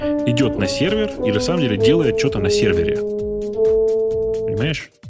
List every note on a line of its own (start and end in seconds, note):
0.00 0.58 D4
0.59 1.18 C#4
1.19 1.76 B3
1.76 2.35 A3
2.36 3.54 G#3
3.54 4.70 A3